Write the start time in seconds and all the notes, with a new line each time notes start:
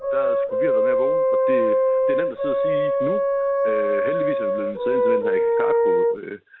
0.00 C#5
0.49 C5
2.36 C#5
4.75 B4
5.21 A#4